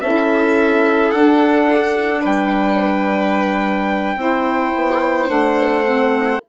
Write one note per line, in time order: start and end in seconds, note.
0.00 1.11 C#4
0.00 1.14 E4
0.00 2.21 A4
0.00 1.10 E5
1.10 2.24 D4
1.10 4.17 D4
1.10 2.22 F#5
2.21 4.16 G3
2.21 4.16 B4
2.21 5.30 G5
4.16 4.71 C4
4.16 5.28 E4
4.16 6.39 C5
4.75 5.29 B3
5.28 6.39 A3
5.28 5.83 D4
5.28 6.39 F#5
5.84 6.39 C4